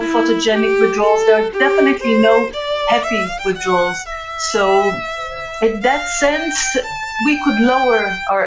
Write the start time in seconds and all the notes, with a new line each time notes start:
0.00 E4
0.52 G4
1.01 A4
1.53 G4
2.00 C5
2.53 D5
3.03 E5
3.26 F5
3.39 G5
3.55 F#5
4.05 E5
5.81 F5
6.31 G5
6.83 A5
7.31 G5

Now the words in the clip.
photogenic withdrawals. There are definitely no happy withdrawals. So, in that sense, we could lower our